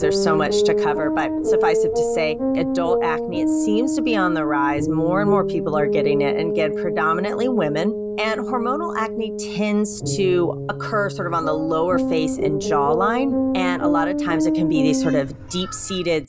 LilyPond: \new Staff \with { instrumentName = "tuba" } { \time 4/4 \tempo 4 = 126 g4 gis4 dis'4 a4 | ais4 c'4 ais4 dis'4~ | dis'2 dis4 g4 | gis1~ |
gis1~ | gis4 cis2. | cis'4 c'4 g8 gis8 ais4 | c'4 d'4 dis'4 c'4 | }